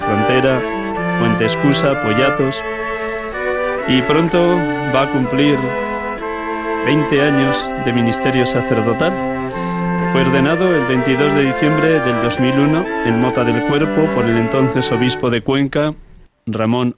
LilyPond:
<<
  \new Staff \with { instrumentName = "trumpet" } { \time 4/4 \tempo 4 = 126 d''4 cis''4 d''4 e''4 | f''4 e''2 d''4 | e''4 fis''2 e''4~ | e''4 c''2 d''4 |
e''1 | c''2 d''4 e''4 | f''4 g''2 a''8 g''8 | fis''4 e''2 fis''4 | }
  \new Staff \with { instrumentName = "flute" } { \time 4/4 g'4 a'2 b'8 cis''8 | d''4 cis''2 b'4 | a'2. b'4~ | b'4 a'2 g'4~ |
g'1 | a'2 ais'2 | c''4 d''4 c''8 ais'8 a'4~ | a'4 b'4 a'2 | }
  \new Staff \with { instrumentName = "cello" } { \time 4/4 d'4 e'4 f'4 g'4 | a'2. fis'8 g'8 | fis'8 e'8 d'2 b4~ | b4 e'2 d'4 |
c'1~ | c'4 f'2 g'4 | f'4. e'16 d'16 e'2 | d'4. cis'16 b16 cis'4 fis'4 | }
  \new Staff \with { instrumentName = "cello" } { \time 4/4 ais4 a8 g8 f4 e4 | d4 a2 b4 | cis'4 d'2 gis4~ | gis4 a2 b4 |
c'2. c4 | f2 ais4 a8 g8 | a4 ais4 c'4 cis'4 | d'4 g4 a4 d4 | }
>>